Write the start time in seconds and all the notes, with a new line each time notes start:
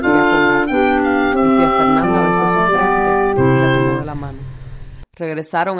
0.00 D4 F4 A4 F5
0.66 B3 D4 G4 G5
1.03 F5
1.32 C4 E5
2.01 F3 A4 D5
2.34 B3
2.52 A3
2.67 G3 B3 G4
3.35 C3 E4 C5